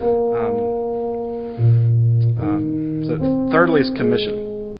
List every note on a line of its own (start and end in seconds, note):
0.00 1.57 A#3
1.57 2.37 A#2
2.38 3.18 D#3
3.19 3.96 C4
3.96 4.76 G#3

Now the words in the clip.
Um, um, so, thirdly, is commission.